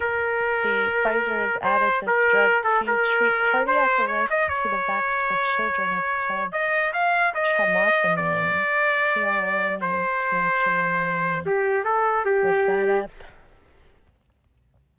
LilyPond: \new Staff \with { instrumentName = "trumpet" } { \time 4/4 \tempo 4 = 147 ais'1 | c''4 ais'4. a'8 ais'4~ | ais'4 c''4 cis''8 dis''8 cis''4~ | cis''1 |
dis''4 f''4 dis''2 | d''1 | c''1 | g'4 a'4 g'2 | }